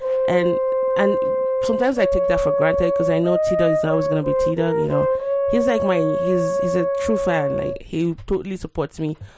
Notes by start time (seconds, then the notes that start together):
0.00 C5
1.95 C#5
3.24 D#5
3.88 C#5
4.22 C5
4.56 A#4
4.89 C5
5.19 C#5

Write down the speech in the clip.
And and sometimes I take that for granted because I know T Dog is always gonna be T Dog. You know, he's like my he's he's a true fan. Like he totally supports me